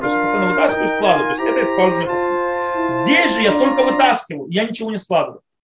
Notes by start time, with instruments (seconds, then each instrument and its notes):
0.00 tuba D4, trombone F4, horn A#4, trumpet F5
0.68 trombone D#4, tuba D#4, trumpet G5
1.03 trombone F4, trumpet G#5
1.37 tuba E4, trombone G4, horn C5, trumpet A#5
2.04 trombone F4, tuba F4, trumpet A5
2.74 tuba E4
3.43 tuba D4, horn D5, trumpet A#5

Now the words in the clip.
То есть постоянно вытаскиваю, складываю. То есть это использование посуды. Здесь же я только вытаскиваю, я ничего не складываю.